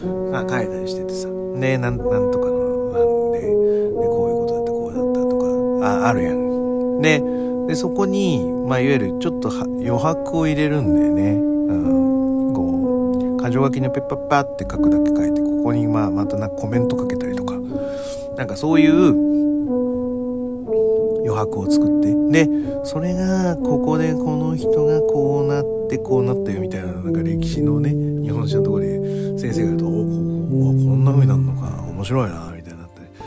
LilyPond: \new Staff \with { instrumentName = "tuba" } { \time 4/4 \tempo 4 = 61 fis2 b4 ais8 gis8 | ais4 b2.~ | b2 cis'4 d'4 | c'4 b4 cis'4 d'4~ |
d'8 cis'8 b4 cis'4 d'4 | b4 a4 d'4 cis'4 | b4 a4. g8 fis8 e8 | d4 g4 e4 c4 | }